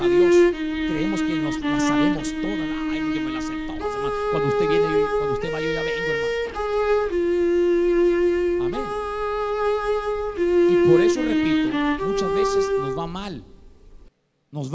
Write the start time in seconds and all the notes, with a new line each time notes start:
0.00 F4
0.52 D#4
1.62 D4
2.18 D#4
3.80 G#4
5.41 A#4
6.54 G#4
7.10 F4
8.72 G#4
10.37 F4
11.15 D#4
11.71 D4
11.98 G4